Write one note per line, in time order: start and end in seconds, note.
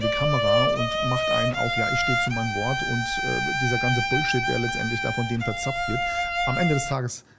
0.00 0.76 D5
0.76 1.52 D#5
1.53 2.29 F5
2.29 5.37 G5
5.40 6.94 F5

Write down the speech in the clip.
die Kamera und macht einen auf, ja, ich stehe zu meinem Wort und äh, dieser ganze Bullshit, der letztendlich da von denen verzapft wird. Am Ende des Tages